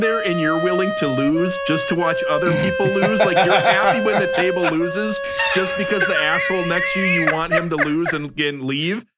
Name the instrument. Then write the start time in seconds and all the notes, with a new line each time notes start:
clarinet
0.00 D#5
1.34 C#5
1.97 C5
4.79 C#5